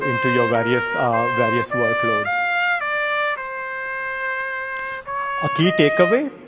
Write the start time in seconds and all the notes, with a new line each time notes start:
0.00 C5
0.54 A#4
1.12 C5
1.70 D5
2.25 F5
2.80 D5
3.36 C5
5.05 C#5
5.62 D#5